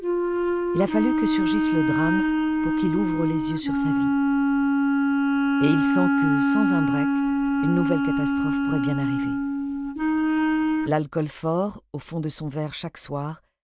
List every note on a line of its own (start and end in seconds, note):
0.00 0.87 F4
0.87 3.60 D#4
3.63 9.96 C#4
9.96 10.87 D#4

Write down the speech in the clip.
Il a fallu que surgisse le drame pour qu'il ouvre les yeux sur sa vie. Et il sent que, sans un break, une nouvelle catastrophe pourrait bien arriver. L'alcool fort, au fond de son verre chaque soir,